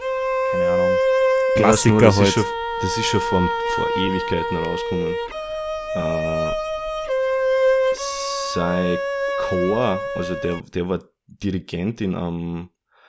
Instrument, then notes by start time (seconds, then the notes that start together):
violin
0.00 C5
1.76 A#4
5.31 D#5
7.08 C5
7.97 C#5